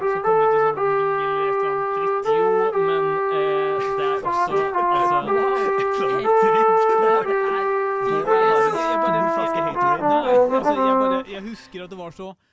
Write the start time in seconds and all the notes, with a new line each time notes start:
0.00 G4
0.24 A4
0.76 G4
2.24 A4
2.72 G4
4.24 F4
4.50 G4
4.73 F4
5.27 G4
6.23 A4
7.24 G4
8.26 A4
8.74 E4
9.74 F4
9.99 D4
10.23 B3
10.48 C4
10.64 D4
10.74 C4